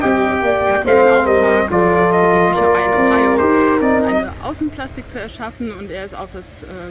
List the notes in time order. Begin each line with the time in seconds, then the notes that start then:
0.00 C4 G4 D#5 G5
0.41 A#3 D5
0.85 A3 C4 C5 F5
1.24 G3 A#4 D#5
1.70 F3 F4 A4 D5
2.11 D#5
2.52 A#3 A#4 D5
2.96 C4
3.37 D#4 G4 C5
3.80 C4 D#4 D5
4.06 D#5